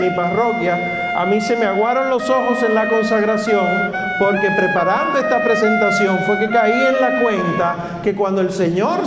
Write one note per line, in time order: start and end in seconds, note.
0.00 2.16 F5
2.18 3.46 D#5
3.46 3.89 F5
3.92 4.34 F#5
4.34 4.77 G#5
4.77 5.20 C#5
5.20 5.63 D#5
5.63 6.05 F5
6.05 6.49 F#5
6.49 6.92 F5
6.92 7.35 D#5
7.35 7.78 C#5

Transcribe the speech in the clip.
mi parroquia, a mí se me aguaron los ojos en la consagración porque preparando esta presentación fue que caí en la cuenta que cuando el Señor